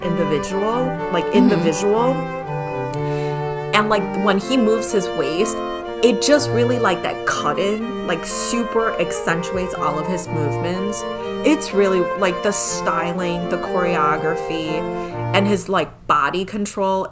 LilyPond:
<<
  \new Staff \with { instrumentName = "violin" } { \time 4/4 \tempo 4 = 123 d''2 a'4 b'4 | c''4 b'4 a'2 | ais'4 c''4 d''4 dis''4 | d''2.~ d''8 dis''16 f''16 |
dis''2 d''4 c''4~ | c''4 ais'4 d''4 dis''4 | c''4 d''4 c''4 d''4~ | d''4 c''2 ais'4 | }
  \new Staff \with { instrumentName = "flute" } { \time 4/4 b'4 a'8 g'8 a'4 g'4~ | g'2 fis'2 | g'4 f'2.~ | f'1 |
ais'4 c''4. ais'4. | a'4 f'4 ais'2 | c''4. ais'8 a'8 g'8 f'4 | g'2 f'2 | }
  \new Staff \with { instrumentName = "trombone" } { \time 4/4 g'4 d'2. | c'4 d'2.~ | d'4 c'4 ais4 c'4 | ais2. c'4 |
g'4 f'4. g'16 gis'16 g'4 | f'8 dis'8 d'4 f'4 g'4 | f'2~ f'8 dis'8 d'8 c'8 | ais2 a4 d'4 | }
  \new Staff \with { instrumentName = "double bass" } { \time 4/4 g4 fis8 e8 fis4 g8 fis8 | e4 d8 c8 d2 | g4 a4 ais4 a4 | ais4 ais,4 ais4 a4 |
g4 a4 ais4 dis4 | f4 ais,4 ais8 a8 g4 | a4 ais4 f4 ais8 a8 | g8 f8 dis4 f4 ais,4 | }
>>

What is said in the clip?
in the visual, like in the visual. And like when he moves his waist, it just really like that cut in, like super accentuates all of his movements. It's really like the styling, the choreography, and his like body control.